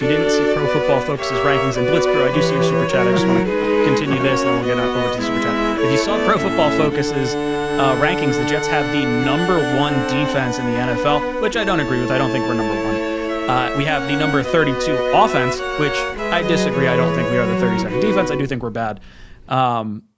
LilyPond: <<
  \new Staff \with { instrumentName = "violin" } { \time 4/4 \tempo 4 = 104 d''2 e''4 d''4 | cis''2 b'4 cis''4 | dis''4 e''4 cis''8 d''8 e''4 | fis''1~ |
fis''1 | a''2. e''4 | fis''4 dis''4. e''8 fis''4 | e''8 dis''8 cis''2 b'4 | }
  \new Staff \with { instrumentName = "violin" } { \time 4/4 a'4 b'4 cis''4 b'4~ | b'4 ais'4 gis'4 fis'4~ | fis'4 e'2 a'4~ | a'1~ |
a'2 b'2 | cis''1~ | cis''4 b'2 cis''4 | b'2~ b'8 ais'8 fis'4 | }
  \new Staff \with { instrumentName = "viola" } { \time 4/4 fis'2 g'4 fis'4 | g'4 fis'8 e'8 dis'4 cis'4 | b2 a8 b8 cis'4 | d'1~ |
d'1 | e'1 | cis'4 fis'2. | gis'2 fis'8. e'16 dis'4 | }
  \new Staff \with { instrumentName = "cello" } { \time 4/4 d'4 b4 ais4 b4 | e4 fis4 gis4 ais4 | b4 gis4 a4 a,4 | d1 |
d'4 c'4 b2 | a1 | ais4 b2 ais4 | gis8 fis8 e4 fis4 b,4 | }
>>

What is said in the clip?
you didn't see Pro Football Focus's rankings and Blitz Crew, I do see your super chat. I just want to continue right. this, and then we'll get on, over to the super chat. If you saw Pro Football Focus's uh, rankings, the Jets have the number one defense in the NFL, which I don't agree with. I don't think we're number one. Uh, we have the number 32 offense, which I disagree. I don't think we are the 32nd defense. I do think we're bad. Um,